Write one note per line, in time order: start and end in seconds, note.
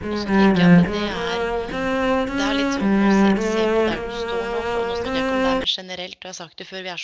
0.02 0.27 G#3
0.27 0.55 G3
0.55 0.83 F3
0.86 1.12 G#3
1.12 1.68 A#3
1.72 2.27 C4
2.27 2.80 C#4
2.80 3.36 G3
3.36 3.92 A3
3.94 5.05 A#3
5.05 5.61 C4